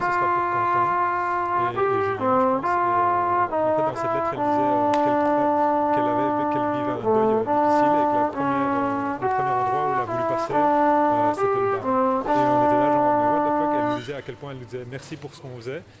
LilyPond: \new Staff \with { instrumentName = "trombone" } { \time 4/4 \tempo 4 = 137 f'1 | g'4 c'4 f'2 | dis'4 e'4 d'2~ | d'1 |
a4 d'2 cis'4~ | cis'4 fis'2 e'4 | d'2 g'4 c'4 | d'1 | }